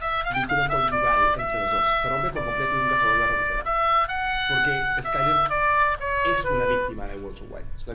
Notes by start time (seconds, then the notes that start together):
0.00 E5
0.24 F5
0.33 G5
0.48 F5
0.69 E5
0.91 D5
1.37 E5
2.35 D5
3.65 E5
4.08 F#5
5.04 E5
5.49 D5
6.00 C#5
6.44 B4